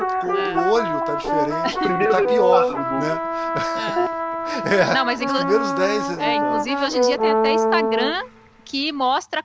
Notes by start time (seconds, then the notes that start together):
0.00 F#4
0.28 G4
0.54 F#4
0.75 E4
1.26 D4
1.49 E4
1.75 F#4
2.23 B3
2.76 E4
5.18 C#4
6.18 D4
6.66 C#4
6.91 B3
7.16 A3